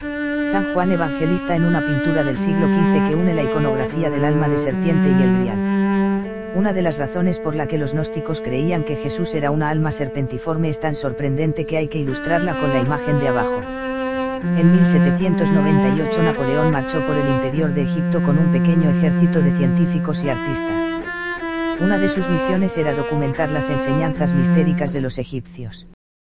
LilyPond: \new Staff \with { instrumentName = "cello" } { \time 4/4 \tempo 4 = 77 d'4 cis'4 d'4 g4 | a4 d4 fis4 g4 | a1~ | a2.~ a8 d'8 |
c'8 b4 c'4 f4 g8~ | g8 a8 b8 c'4 f4.~ | f2 e'4 f'8 e'8 | d'8 c'8 ais4 c'4 f4 | }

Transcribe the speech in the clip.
San Juan Evangelista en una pintura del siglo XV que une la iconografía del alma de serpiente y el grial. Una de las razones por la que los gnósticos creían que Jesús era una alma serpentiforme es tan sorprendente que hay que ilustrarla con la imagen de abajo. En 1798 Napoleón marchó por el interior de Egipto con un pequeño ejército de científicos y artistas. Una de sus misiones era documentar las enseñanzas mistéricas de los egipcios.